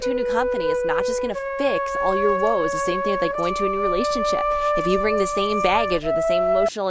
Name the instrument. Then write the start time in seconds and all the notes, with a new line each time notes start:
flute
0.00 B4
1.32 C#5
3.32 D5
6.02 E5